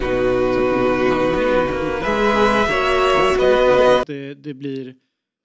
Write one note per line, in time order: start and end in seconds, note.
0.00 1.33 B2
0.00 2.01 D#4
0.00 2.00 F#4
0.00 2.03 B4
1.33 1.67 B3
1.71 2.05 A#3
2.00 2.66 G#3
2.00 2.69 G#4
2.00 2.68 B4
2.00 3.37 E5
2.66 3.34 A#3
2.66 4.03 F#4
2.66 3.37 C#5
3.37 4.03 B3
3.37 4.03 B4
3.37 4.03 D#5